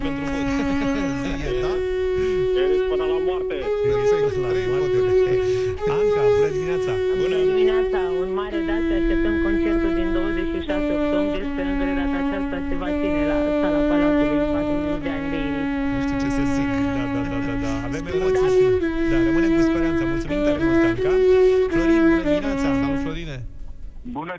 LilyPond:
\new Staff \with { instrumentName = "viola" } { \time 4/4 \tempo 4 = 83 cis'2 fis'2~ | fis'4 gis'4 fis'2 | gis'4 fis'2~ fis'8. e'16~ | e'2~ e'8. d'4 cis'16~ |
cis'4.~ cis'16 d'2~ d'16~ | d'8. cis'2.~ cis'16~ | cis'4 fis'4 e'2 | d'8 e'8 fis'4 e'8. d'16 cis'4 | }